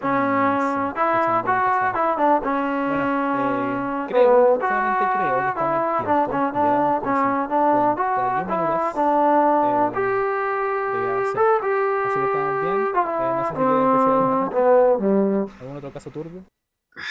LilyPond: \new Staff \with { instrumentName = "trombone" } { \time 4/4 \tempo 4 = 124 cis'2 e'4 fis'4 | e'8 d'8 cis'2.~ | cis'8 b4 fis'2 e'8~ | e'8 d'8 cis'8 d'4 cis'4 d'8~ |
d'8 fis'4 e'4 d'4.~ | d'8 g'2. a'8 | g'2~ g'8. f'16 e'4 | c'2 b4 g4 | }